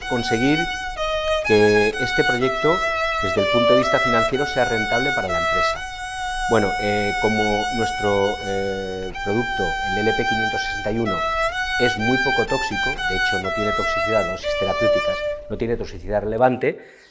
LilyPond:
\new Staff \with { instrumentName = "violin" } { \time 4/4 \tempo 4 = 125 fis''2 dis''4 gis''4 | fis''4 e''2 d''4 | e''4 fis''2 e''4 | fis''1~ |
fis''2. g''4~ | g''2. e''4 | fis''4 g''4 a''8 g''8 fis''4 | e''2 d''2 | }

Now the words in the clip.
conseguir que este proyecto, desde el punto de vista financiero, sea rentable para la empresa? Bueno, eh, como nuestro eh, producto, el LP561, es muy poco tóxico, de hecho no tiene toxicidad, dosis terapéuticas, no tiene toxicidad relevante,